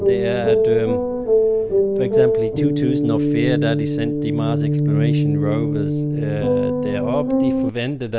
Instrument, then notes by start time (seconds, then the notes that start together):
tuba
0.00 G3
0.43 A3
0.85 B3
1.25 A3
1.69 G3
2.10 A3
2.54 D3
6.41 B3
7.27 C4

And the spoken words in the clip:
Det er, at øhm, for eksempel i 2004, da de sendte de Mars Exploration Rovers øh, derop, de forventede,